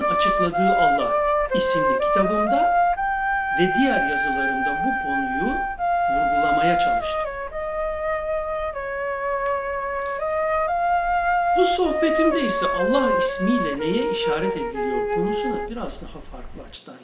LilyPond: \new Staff \with { instrumentName = "flute" } { \time 4/4 \tempo 4 = 122 d''4 f''4 d''4 c''4 | d''8 dis''8 f''4 g''2~ | g''2.~ g''8. f''16~ | f''2~ f''16 dis''8 cis''8 dis''8.~ |
dis''4.~ dis''16 cis''2~ cis''16~ | cis''8. dis''4 f''2~ f''16 | dis''4 cis''4 c''4 cis''4 | ais'2 gis'2 | }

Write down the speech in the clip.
açıkladığı Allah isimli kitabımda ve diğer yazılarımda bu konuyu vurgulamaya çalıştım. Bu sohbetimde ise Allah ismiyle neye işaret ediliyor konusuna biraz daha farklı açıdan